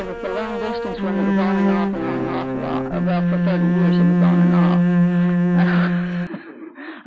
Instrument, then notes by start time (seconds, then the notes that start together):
cello
0.00 A#3
0.97 G3
1.94 C3
2.91 F3